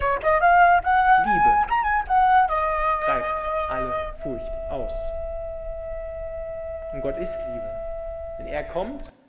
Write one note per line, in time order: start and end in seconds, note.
0.00 0.21 C#5
0.23 0.40 D#5
0.40 0.82 F5
0.83 1.24 F#5
1.24 1.66 G#5
1.69 1.83 A#5
1.83 2.03 G#5
2.07 2.48 F#5
2.48 4.13 D#5
4.13 9.09 E5